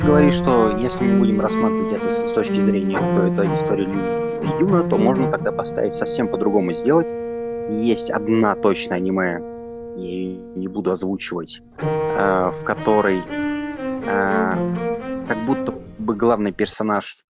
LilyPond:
\new Staff \with { instrumentName = "double bass" } { \time 4/4 \tempo 4 = 122 f4 fis4 g4 a4 | ais4 g4 f4 dis4 | ais4 dis8 f8 g8 dis8 ais4~ | ais1~ |
ais1~ | ais1 | dis2 dis'4 d'4 | c'8 ais8 a8 f8 ais8 c'8 dis'8 c'8 | }